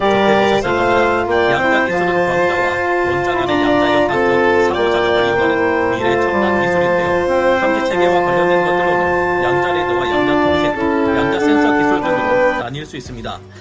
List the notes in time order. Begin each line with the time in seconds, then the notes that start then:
0.00 G3 G4 A#4 D5
0.61 A3 F4 C5 F5
1.26 A#3 D5 G5
1.56 C4 E4 C5
1.87 F3 F4 A5
2.50 F4
3.33 E4
3.46 D4 D5 A#5
4.07 C4 A4 A5
4.73 A#3 D5 G5
5.35 E4 C5
5.97 A3 F4 A5
6.31 G3
6.63 F3
7.26 C4 G5
7.59 E4
7.90 F3 F4 A5
9.45 F4
10.09 D4 D5
10.73 C#4 E4 A4
11.06 G5
11.36 D4 F#5
11.99 B3 B4 G5